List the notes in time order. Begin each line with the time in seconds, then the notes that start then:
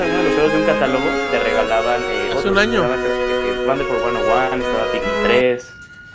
0.00 C4 D#4 G#4 G#5
0.42 G#3 G#4 C5
0.82 C#4 C#5 F5
1.26 B3
1.65 A#3 F#4 F#5
2.52 B3 B4 D#5
3.74 A#3 C#5
4.58 B3 B4 D#5
4.79 A#3
5.01 G#3 G#4 E5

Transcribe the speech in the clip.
alguno de los juegos de un catálogo, te regalaban eh, Hace otros. un año. Estaba, creo que eh, Wonderful 101, estaba Pikmin 3.